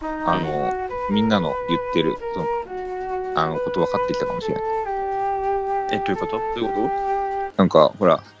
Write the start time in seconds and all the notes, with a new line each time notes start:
0.01 D#4
0.43 F#4
0.89 B4
1.11 A#4
1.30 B4
2.20 A#4
2.65 F#4
3.52 B4
4.41 A4
4.84 G4
6.14 A4
6.61 G4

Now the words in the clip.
あの、みんなの言ってる、その、あの、こと分かってきたかもしれない。え、どういうこと？どういうこなんか、ほら、